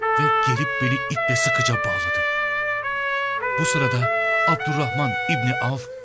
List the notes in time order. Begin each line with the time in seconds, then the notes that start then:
0.01 A4
0.55 C#5
1.15 E5
1.71 D5
2.82 C#5
3.41 B4
4.01 E5
4.59 F#5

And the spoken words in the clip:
ve gelip beni iple sıkıca bağladı. Bu sırada Abdurrahman İbni Avf